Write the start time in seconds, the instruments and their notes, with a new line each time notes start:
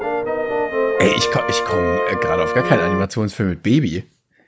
0.00 tuba A#3, trombone D4, horn A#4, trumpet F5
0.25 tuba B3, trombone D#4, trumpet D#5
0.48 tuba A#3, trombone D4
0.70 tuba A3, trombone C4, horn C5
0.95 trombone F4
1.19 tuba A#3, horn A#4, trumpet D5
1.66 tuba A3, horn C5, trumpet D#5
2.12 tuba A#3, horn A#4, trumpet D5
2.59 tuba F3, horn G#4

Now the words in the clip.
Ey, ich, ko- ich komme äh, gerade auf gar keinen Animationsfilm mit Baby.